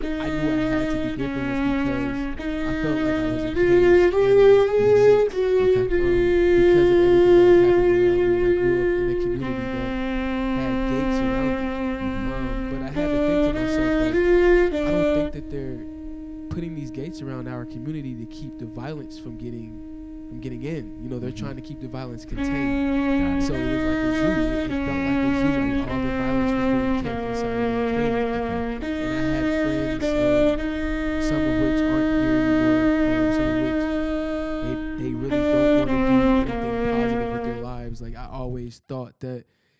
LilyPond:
\new Staff \with { instrumentName = "viola" } { \time 4/4 \tempo 4 = 51 dis'4 cis'4 dis'4 f'8 g'8 | gis'8 fis'8 f'2. | c'2. d'8 dis'8 | f'8 d'8 dis'2.~ |
dis'2. cis'4 | dis'4 cis'4 c'4 ais4~ | ais8 dis'4 d'8 dis'2~ | dis'2 d'8 c'8 ais4 | }